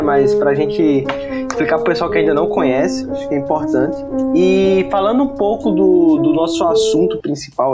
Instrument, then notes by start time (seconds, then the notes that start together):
tuba
0.01 G#3
1.03 C#4
1.29 C4
1.54 A#3
2.08 G#3
2.55 C4
3.08 C#4
3.59 D#4
3.84 C#4
4.10 C4
4.62 C#4
5.63 D#4
6.16 E4
6.68 A3